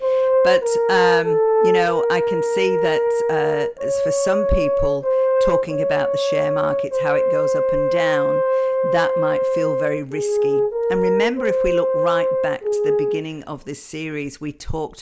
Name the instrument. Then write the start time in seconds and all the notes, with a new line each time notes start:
horn
0.00 C5
0.61 A#4
1.23 A4
1.85 A#4
3.77 C#5
5.02 C5
5.67 C#5
6.90 C5
10.10 G#4
10.71 A#4
11.35 C5
12.61 G#4